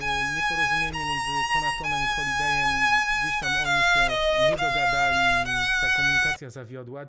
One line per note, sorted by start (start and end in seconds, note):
0.00 0.91 G#5
0.93 1.83 A#5
1.83 3.42 G#5
3.42 3.64 F#5
3.64 4.08 F5
4.08 4.54 D#5
4.58 5.45 F5
5.45 6.36 F#5